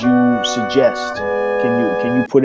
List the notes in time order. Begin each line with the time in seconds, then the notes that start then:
0.00 B3 F#4 D5 F#5
1.15 G#3 B3 G#5